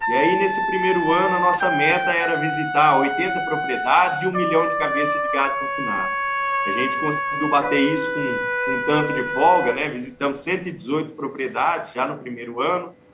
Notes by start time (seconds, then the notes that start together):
0.00 A5
1.59 G5
2.19 F#5
4.33 D5
5.42 C#5
7.62 B4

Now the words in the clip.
E aí, nesse primeiro ano, a nossa meta era visitar 80 propriedades e um milhão de cabeças de gado confinado. A gente conseguiu bater isso com, um tanto de folga, né? Visitamos 118 propriedades já no primeiro ano